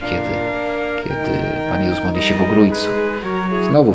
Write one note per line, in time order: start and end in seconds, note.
0.00 0.53 A#2
0.00 1.07 D4
0.00 2.67 A#4
0.00 1.06 F5
0.53 1.06 A#3
1.07 2.13 D#3
1.07 3.20 D#4
1.07 2.14 G5
2.13 2.67 G3
2.13 2.67 D#5
2.67 3.22 G#3
2.67 3.20 G#4
2.67 3.22 B4
3.20 3.74 F#3
3.20 3.47 F#4
3.20 3.49 A#4
3.20 3.74 C#5
3.49 3.74 E4
3.49 3.74 G#4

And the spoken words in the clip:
kiedy, kiedy Pan Jezus modli się w ogrójcu. Znowu